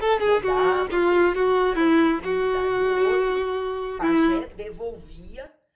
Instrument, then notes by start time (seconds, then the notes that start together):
violin
0.00 A4
0.20 G#4
0.43 F#4
0.91 F4
1.35 F#4
1.75 E4
2.24 F#4
4.00 E4